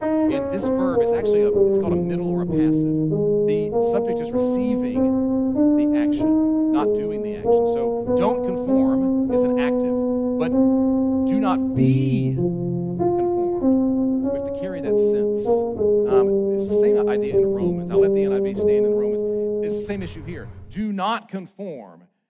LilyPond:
\new Staff \with { instrumentName = "tuba" } { \time 4/4 \tempo 4 = 97 dis'8 cis'8 c'8 ais8 gis8 g8 f4 | dis4 gis4 ais4 b4 | c'4 d'4 dis'4 gis4 | ais4 b4 c'4 b4~ |
b4 c'2 c4 | f4 f'4 c'4 cis'4 | gis4 ais8 gis8 g4 gis4 | g8 f8 g4 gis2 | }